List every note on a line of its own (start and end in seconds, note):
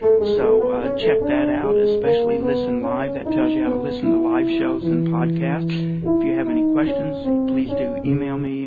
0.01 0.19 A3
0.19 0.39 G#3
0.41 0.60 A3
0.60 0.80 B3
0.82 1.01 C#4
1.01 1.20 A3
1.20 1.61 D4
1.62 2.02 G#3
2.03 2.41 A#3
2.41 2.81 B3
2.81 3.21 C#4
3.25 3.65 D#4
3.65 4.03 B3
4.03 4.81 E4
4.81 6.02 E3
6.05 6.44 E4
6.44 6.85 D#4
6.86 7.24 C#4
7.24 7.64 C4
7.68 8.04 C#4
8.04 8.44 C#3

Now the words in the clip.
so uh, check that out, especially Listen Live. That tells you how to listen to live shows and podcasts. If you have any questions, please do email me.